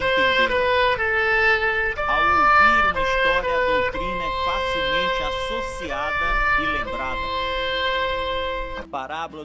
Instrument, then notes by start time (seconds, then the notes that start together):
oboe
0.00 C5
0.49 B4
0.97 A4
1.96 D5
2.94 C5
3.42 B4
3.93 C5
5.88 D5
6.85 C5